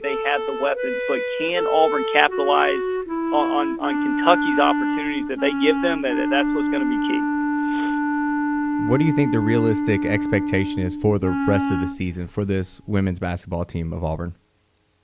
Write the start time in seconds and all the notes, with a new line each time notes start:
0.00 A4
0.74 B4
1.54 A4
2.28 F#4
3.05 E4
3.78 D4
5.33 C#4
6.03 D4
11.20 C#4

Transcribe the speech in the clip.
They have the weapons, but can Auburn capitalize on on, on Kentucky's opportunities that they give them? That that's what's going to be key. What do you think the realistic expectation is for the rest of the season for this women's basketball team of Auburn?